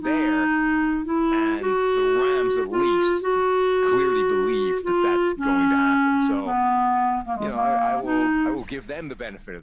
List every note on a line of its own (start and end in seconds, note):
0.00 1.04 D#4
1.04 1.58 E4
1.59 2.66 F#4
2.70 3.20 F4
3.20 4.81 F#4
4.82 5.35 F4
5.36 6.43 C#4
6.43 7.23 B3
7.24 7.36 A#3
7.36 7.49 G#3
7.53 8.03 A#3
8.03 8.56 D#4